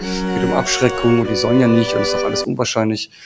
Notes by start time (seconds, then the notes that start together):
0.00 F#3 C#4 A#4 F#5
0.62 A#3 F#4 C#5
1.24 B3 B4 D5
1.85 G4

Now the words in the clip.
geht um Abschreckung und die sollen ja nicht und ist doch alles unwahrscheinlich.